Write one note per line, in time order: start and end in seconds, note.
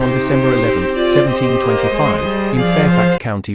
0.00 0.64 C3
0.00 0.95 D#4
0.00 1.28 G4
0.00 0.95 C5
0.66 1.61 C4
0.95 1.27 F4
0.95 1.27 D5
1.27 1.92 G4
1.27 2.56 C5
1.27 2.55 D#5
1.61 1.91 A#3
1.91 2.22 G#3
1.91 3.18 G#4
2.23 2.55 G3
2.55 3.18 F3
2.55 2.88 D5
2.55 3.18 F5
2.88 3.18 C5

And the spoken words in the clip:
on December 11, 1725, in Fairfax County,